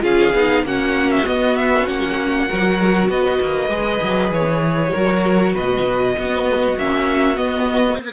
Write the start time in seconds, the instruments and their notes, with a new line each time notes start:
0.00 cello C#4, viola F4, violin G#4 F5
0.33 cello B3, viola D#4
0.62 cello A#3, viola C#4, violin F#4 F#5
1.10 violin E5
1.24 viola B3, cello B3, violin D#5
1.56 violin E5
1.86 cello A#3, viola C#4, violin F#5
2.48 cello F#3, viola F#4, violin A#4
3.08 cello B3, violin B4 D#5
3.41 cello A#3
3.68 cello G#3, viola G#4
4.02 cello F#3
4.30 cello E3, violin C#5
4.92 cello F#3, viola F#4, violin A#4
5.53 cello B2, violin B4 D#5
6.16 viola B3, cello B3, violin F#4
6.77 cello A#3, viola C#4, violin E5
7.35 viola B3, cello B3, violin D#5